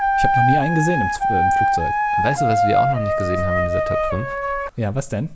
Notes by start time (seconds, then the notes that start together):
0.00 G5
0.58 G#5
1.19 G5
1.77 G#5
2.36 F5
2.94 D#5
4.10 C#5